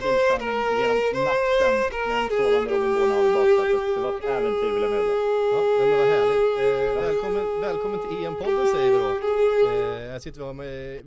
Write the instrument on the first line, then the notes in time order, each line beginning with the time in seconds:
violin
0.00 C5
0.39 A#4
1.13 C5
1.91 A#4
2.30 G#4
2.68 G4
4.20 G#4
8.45 G4
9.21 G#4